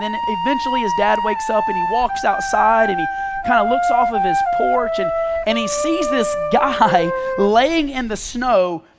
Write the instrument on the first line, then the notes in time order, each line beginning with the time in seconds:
flute
0.00 A#5
1.35 A5
2.07 G5
3.43 F5
4.12 G5
4.45 F5
4.77 E5
5.48 D5
6.83 C5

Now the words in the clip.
then eventually his dad wakes up and he walks outside and he kind of looks off of his porch and, and he sees this guy laying in the snow